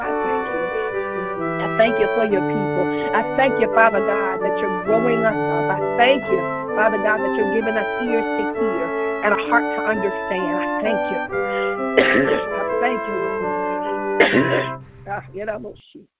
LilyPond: <<
  \new Staff \with { instrumentName = "trumpet" } { \time 4/4 \tempo 4 = 130 d''2. e''4 | g''4 fis''2. | e''4. d''4 e''4 fis''8~ | fis''8 e''2 d''4 a''8~ |
a''8 g''4 fis''4 e''4.~ | e''8 fis''4 a''2 g''8~ | g''8 f''4 e''4 d''4 c''8~ | c''2 b'4 c''4 | }
  \new Staff \with { instrumentName = "horn" } { \time 4/4 a'4 b'2. | cis''4 a'2 b'4~ | b'8 a'2 g'4 a'8~ | a'8 b'4 a'4. g'4~ |
g'8 a'2.~ a'8~ | a'2~ a'8 d''4.~ | d''8 b'4 c''4. b'4 | a'2 g'2 | }
  \new Staff \with { instrumentName = "trombone" } { \time 4/4 fis'2 g'2 | e'4 d'2.~ | d'8 cis'4 d'4 cis'4 d'8~ | d'4. c'4 d'4 c'8 |
d'8 e'4 d'4 cis'4.~ | cis'8 d'4 e'4 f'4 d'8~ | d'8 g'2 a'8 e'4~ | e'4 d'2 e'4 | }
  \new Staff \with { instrumentName = "tuba" } { \time 4/4 d'8 c'8 b8 a8 g8 fis8 e4 | a4 d4 d'8 cis'8 b8 a8 | g8 a4 fis4 e4 d8~ | d8 g4 a4 b4 c'8~ |
c'8 cis'4 d'4 a4.~ | a8 d'4 cis'4 d'4 b8~ | b8 g4 c'4 fis8 gis8 a8~ | a8 g8 fis4 g4 c4 | }
>>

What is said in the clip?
I thank you. I thank you for your people. I thank you, Father God, that you're growing us up. I thank you Father God, that you're giving us ears to hear and a heart to understand. I thank you. I thank you, Lord. Ah,